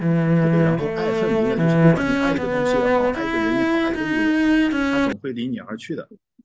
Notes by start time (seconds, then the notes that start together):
0.00 E3
0.79 A3
1.58 E3
1.96 C#4
2.37 B3
3.14 E4
3.94 D#4
4.71 C#4